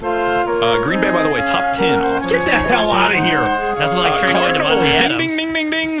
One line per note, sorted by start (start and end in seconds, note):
0.00 0.44 A3
0.00 0.89 F4
0.00 0.45 C5
0.00 0.46 F5
0.45 0.86 A#3
0.45 0.90 A#4
0.45 0.89 C#5
0.86 1.30 C4
0.86 1.33 D#4
0.86 1.33 D#5
0.93 1.79 G#4
1.34 2.44 C#4
1.34 1.76 C#4
1.34 1.76 F5
1.76 2.20 A#3
1.76 2.01 A#4
1.76 2.19 F#5
2.02 2.21 C5
2.19 2.88 F3
2.19 2.87 C#5
2.19 2.85 G#5
2.44 2.66 D#4
2.67 3.11 F4
2.89 3.11 F#3
2.89 3.11 A#4
2.89 3.11 A#5
3.11 3.77 G#3
3.11 3.56 D#4
3.11 3.75 C5
3.11 3.75 F#5
3.56 4.64 G#4
3.75 4.19 C#3
3.75 5.07 C#5
3.75 4.63 F5
4.19 4.41 C#4
4.44 4.66 C4
4.64 5.08 A#3
4.64 5.08 C#4
4.64 5.08 F#5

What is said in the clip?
Uh, Green Bay, by the way, top 10 off. Get the hell out of here. Nothing like Uh, trading Cardinals, ding, ding, ding, ding, ding.